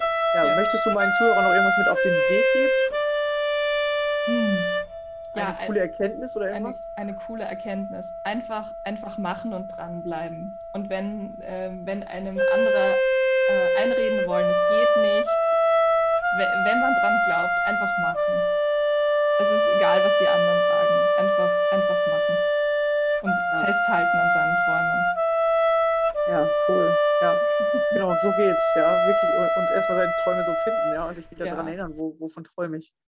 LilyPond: \new Staff \with { instrumentName = "clarinet" } { \time 4/4 \tempo 4 = 62 e''4 f''4 c''4 d''4~ | d''4 e''2.~ | e''1~ | e''8. c''2 d''4 e''16~ |
e''8. f''2 d''4~ d''16~ | d''1 | f''2 e''4 d''4~ | d''4 e''2. | }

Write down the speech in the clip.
Ja, ja, möchtest du meinen Zuhörern noch irgendwas mit auf den Weg geben? Mhm ja, eine coole Erkenntnis oder irgendwas? Eine, eine, coole Erkenntnis. Einfach, einfach machen und dranbleiben. Und wenn, äh, wenn einem andere äh, einreden wollen, es geht nicht, wenn man dran glaubt, einfach machen. Es ist egal, was die anderen sagen. Einfach, einfach machen. Und ja. festhalten an seinen Träumen. Ja, cool. Ja, genau, so geht's. Ja, wirklich. Und, und erstmal seine Träume so finden, ja, sich wieder ja. daran erinnern, wo, wovon träume ich.